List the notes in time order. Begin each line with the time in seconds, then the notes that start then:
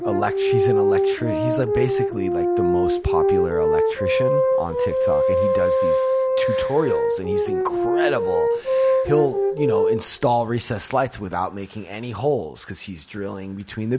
0.00 F4
0.25 G4
1.17 D#4
1.63 G#4
1.86 G4
2.10 F4
3.03 G4
3.49 A4
3.96 C5
4.68 B4
4.89 C5
6.74 A#4
7.23 G#4
7.45 F#4
7.67 F4
8.14 A#4
8.64 C5
9.05 F4
9.31 G4
9.56 A4